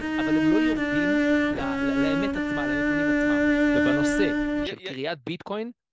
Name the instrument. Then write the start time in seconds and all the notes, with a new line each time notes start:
cello
0.00 D#4
0.76 D4
1.59 C#4
2.34 D4